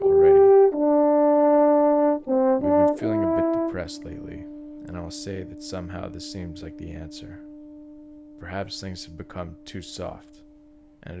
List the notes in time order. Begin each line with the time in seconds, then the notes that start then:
0.00 G4
0.71 D4
2.26 C4
2.61 D4
3.01 E4
3.76 D4